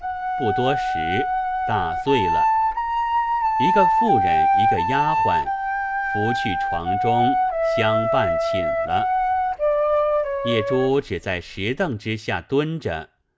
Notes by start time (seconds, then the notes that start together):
0.00 F#5
2.05 A5
2.74 A#5
3.42 A5
4.08 G5
4.75 A5
5.45 G5
6.82 F#5
7.51 E5
8.86 F#5
9.58 D5
10.24 C#5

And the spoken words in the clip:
不多时大醉了。一个妇人，一个丫鬟，扶去床中，相伴寝了。叶珠只在石凳之下蹲着，